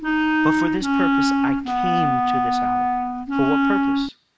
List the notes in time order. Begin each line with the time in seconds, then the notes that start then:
0.00 D#4
0.80 C#4
1.64 B3
3.27 C#4